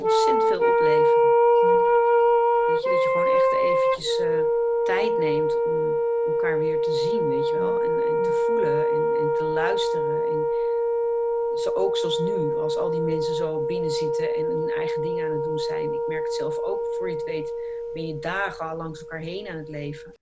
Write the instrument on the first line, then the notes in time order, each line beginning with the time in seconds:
saxophone
0.00 A4
0.57 A#4
2.82 C5
4.01 A#4